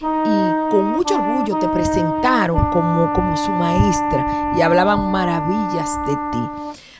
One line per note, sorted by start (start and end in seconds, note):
0.01 1.01 D#4
1.02 1.48 D4
1.48 2.48 D#4
2.48 6.73 D4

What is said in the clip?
y con mucho orgullo te presentaron como, como su maestra y hablaban maravillas de ti.